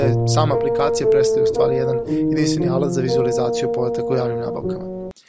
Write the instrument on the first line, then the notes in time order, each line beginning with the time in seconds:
tuba
0.00 A#2
0.51 A#3
1.02 A3
1.54 A#3
2.07 D#3
2.59 F3
3.07 A#3
4.62 F#3